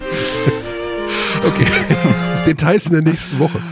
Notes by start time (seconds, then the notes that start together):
0.00 C4 D#4 G4 C5
0.31 A4
0.61 A#3 F4 A#4 D5
0.96 G#3
1.22 G3 G4 D#5
1.86 F3 G#4 C5 F5
2.20 D5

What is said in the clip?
okay. Details in der nächsten Woche.